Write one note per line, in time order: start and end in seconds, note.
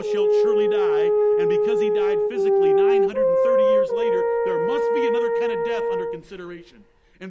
0.00 2.33 G#4
2.33 3.11 G4
3.13 3.88 C5
3.88 6.22 A#4